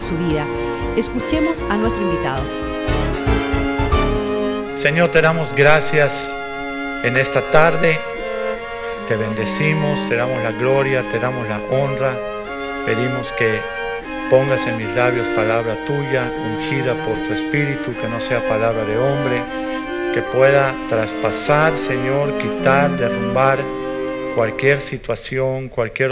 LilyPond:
<<
  \new Staff \with { instrumentName = "violin" } { \time 4/4 \tempo 4 = 77 ais'4. c''8 cis''4 dis''4 | f''4 dis''4 f''2~ | f''1 | ais''4 gis''2 dis''4 |
f''4 g''4 gis''4 f''4 | g''2. gis''4 | g''2. f''4 | dis''4 d''4 c''2 | }
  \new Staff \with { instrumentName = "violin" } { \time 4/4 f'2 ais'4 gis'4~ | gis'1~ | gis'4 cis''4. c''8 cis''4~ | cis''4 c''8 ais'8 c''2 |
cis''2 c''4 ais'4~ | ais'2. c''4 | d''4 c''2~ c''8 g'8~ | g'8 gis'4 g'2~ g'8 | }
  \new Staff \with { instrumentName = "viola" } { \time 4/4 cis'4. dis'8 f'4 dis'4 | cis'4 c'4 cis'2~ | cis'4 gis'4 ais'2 | dis'2. gis'4~ |
gis'4 ais'4 dis'4 f'4 | dis'1 | d'4 dis'8 f'8 g'8 dis'4 d'8~ | d'8 c'4 b8 dis'2 | }
  \new Staff \with { instrumentName = "cello" } { \time 4/4 ais,4 ais2 c'4 | cis'4 gis4 cis2 | cis'4. c'8 ais8 a8 ais8 gis8 | g4 gis2. |
cis'4 ais4 c'4 d'4 | dis'4 dis4 dis'8 d'8 c'4 | b4 c'8 d'8 dis'8 c'8 a8 b8 | c'8 gis8 f8 g8 c2 | }
>>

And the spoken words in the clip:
su vida. Escuchemos a nuestro invitado. Señor, te damos gracias en esta tarde. Te bendecimos, te damos la gloria, te damos la honra. Pedimos que pongas en mis labios palabra tuya, ungida por tu espíritu, que no sea palabra de hombre que pueda traspasar, Señor, quitar, derrumbar cualquier situación, cualquier